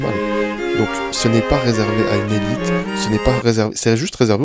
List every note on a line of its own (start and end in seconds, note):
0.00 0.59 G#3
0.00 0.57 D#4
0.00 0.83 G#4
0.00 0.56 C5
0.56 1.16 C#4
0.56 0.85 F4
0.56 1.14 F5
0.83 1.15 G4
0.83 1.11 A#4
1.12 1.72 C4
1.12 1.71 G#4
1.12 1.69 C5
1.12 1.72 D#5
1.70 2.01 A#3
1.70 2.27 F4
1.70 2.27 A#4
1.70 2.27 C#5
2.01 2.30 G#3
2.27 2.58 G3
2.27 3.13 D#4
2.27 2.57 D#4
2.27 2.56 D#5
2.56 2.83 F3
2.56 2.84 G#4
2.56 2.84 C#5
2.83 3.11 G3
2.83 3.13 A#4
2.83 3.42 A#5
3.13 3.42 G#3
3.13 3.41 G#4
3.13 3.42 C5